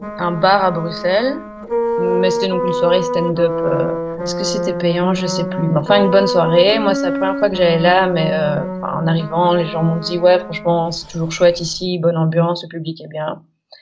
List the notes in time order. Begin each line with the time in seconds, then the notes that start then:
0.00 G#3
1.68 A#3
2.48 B3
3.34 E3
4.17 F3
5.00 F#3
5.85 B3
6.66 C#4
7.53 F#3
9.17 G#3